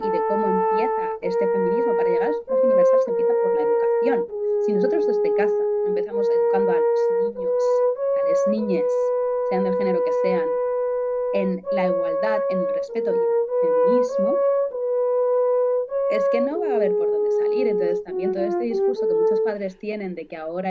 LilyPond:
\new Staff \with { instrumentName = "horn" } { \time 4/4 \tempo 4 = 98 a'2 ais'2 | c''4 ais'2 gis'4~ | gis'2 ais'2 | b'4 cis''4 b'2~ |
b'2. cis''4~ | cis''4 ais'4 b'4 cis''4 | b'2 cis''4 gis'4~ | gis'4. fis'8 f'8 g'8 a'4 | }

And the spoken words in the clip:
y de cómo empieza este feminismo, para llegar al sufragio universal se empieza por la educación. Si nosotros desde casa no empezamos educando a los niños, a las niñas, sean del género que sean, en la igualdad, en el respeto y en el feminismo, es que no va a haber por dónde salir. Entonces, también todo este discurso que muchos padres tienen de que ahora